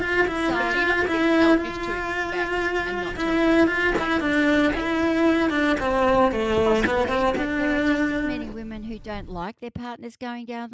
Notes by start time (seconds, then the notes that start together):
0.00 F4
0.27 E4
0.53 F4
1.07 E4
1.57 F4
3.16 E4
3.67 F4
3.98 E4
4.20 D4
4.73 E4
5.50 D4
5.80 C4
6.31 A3
6.86 B3
7.08 C4
7.37 D4